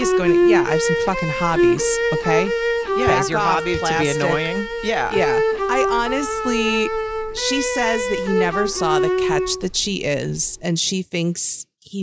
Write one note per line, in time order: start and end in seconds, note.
0.00 0.22 F#4
0.22 0.66 F4
0.66 1.11 A#4
1.12 1.54 C5
1.54 1.76 F4
1.78 2.23 A#4
2.23 2.45 A4
2.45 2.86 A#4
2.86 3.31 G4
3.37 5.12 A#4
5.12 5.56 A4
5.57 6.02 G4
6.05 7.37 A4
7.37 8.26 B4
8.26 8.49 A4
8.51 8.73 G4
8.75 9.65 F#4